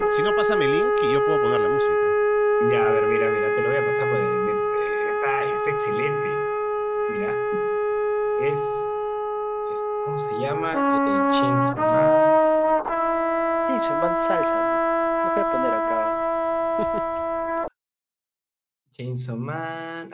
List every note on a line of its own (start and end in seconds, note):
0.00 10.70 G#4
10.72 11.76 C#4
11.76 12.83 D#4
12.88 17.68 E4